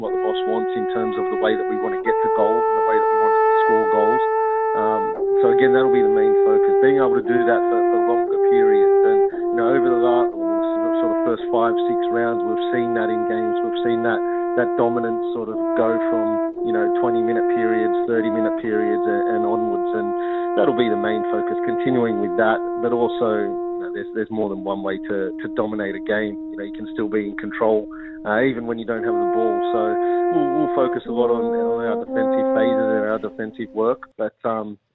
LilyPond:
\new Staff \with { instrumentName = "horn" } { \time 4/4 \tempo 4 = 58 fis'2 a'2~ | a'4 g'2 f'4 | g'4 f'4 e'4 f'4~ | f'2. e'4 |
f'4. e'8 f'2~ | f'2.~ f'8 dis'8~ | dis'1 | f'2 ais4 c'4 | }